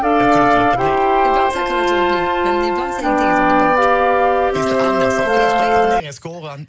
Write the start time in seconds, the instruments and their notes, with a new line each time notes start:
0.00 bassoon D4, clarinet A4, oboe D5, flute F5
0.74 bassoon E4, clarinet G4, oboe C5, flute G5
1.52 clarinet F4, bassoon F4, flute A5
2.98 bassoon B3, clarinet D4, oboe D5, flute G5
3.76 clarinet G4, flute F5
4.50 bassoon C4, oboe C5, flute E5
5.24 bassoon A3, clarinet A4, flute F5